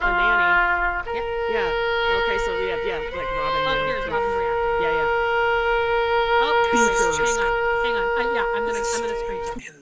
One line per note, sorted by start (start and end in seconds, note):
0.00 1.03 F4
1.06 3.12 A#4
3.12 4.11 C5
4.11 9.54 A#4